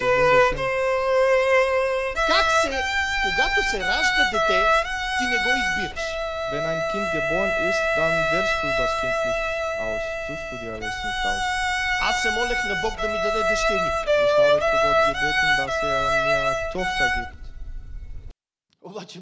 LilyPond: \new Staff \with { instrumentName = "violin" } { \time 4/4 \tempo 4 = 111 b'4 c''2. | e''4 g''2 fis''4 | e''4 fis''2 e''4~ | e''1~ |
e''1 | fis''1 | e''2 d''4 e''4 | fis''4 e''2 fis''4 | }